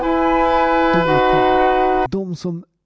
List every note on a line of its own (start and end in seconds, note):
0.00 1.04 E4
0.00 1.07 E4
0.00 2.06 B4
0.00 1.03 G#5
1.04 2.06 D#4
1.04 2.06 F#4
1.04 2.06 F#5